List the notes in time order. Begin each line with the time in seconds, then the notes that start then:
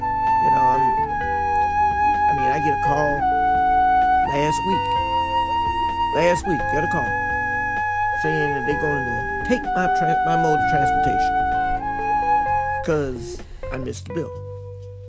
0.00 A5
1.05 G#5
3.19 F#5
4.25 A#5
6.43 G#5
9.64 F#5
11.79 G#5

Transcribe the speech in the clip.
you know, I'm. I mean, I get a call last week. Last week, got a call saying that they're going to take my my mode of transportation because I missed the bill.